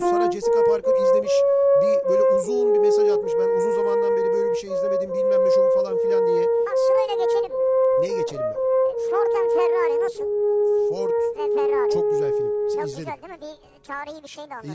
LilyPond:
\new Staff \with { instrumentName = "horn" } { \time 4/4 \tempo 4 = 148 f'4 ais'4 c''4 cis''4~ | cis''4 c''4 gis'2 | ais'2.~ ais'8 cis''8~ | cis''8 c''2 ais'4.~ |
ais'8 c''4 ais'4 c''4. | ais'8 dis''8 c''4 ais'2~ | ais'4 gis'2 ais'4 | gis'1 | }